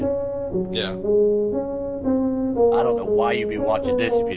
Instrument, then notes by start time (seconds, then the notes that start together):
tuba
0.00 C#4
0.52 F#3
1.02 G#3
1.52 C#4
2.04 C4
2.55 A#3
3.04 G#3
3.58 C#4
3.83 B3
4.08 A#3